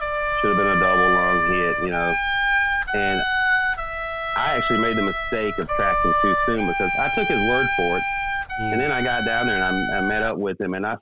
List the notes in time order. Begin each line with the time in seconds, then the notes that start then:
0.00 D5
1.91 G5
2.87 F#5
3.77 E5
5.68 D5
6.57 G5
8.49 F#5